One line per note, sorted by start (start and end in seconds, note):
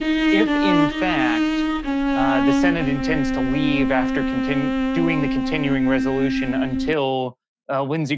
0.01 0.46 D#4
0.46 0.91 D4
0.91 1.83 D#4
1.84 2.76 C#4
2.77 6.93 C4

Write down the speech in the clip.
if in fact uh, the Senate intends to leave after continu- doing the continuing resolution until uh, Lindsey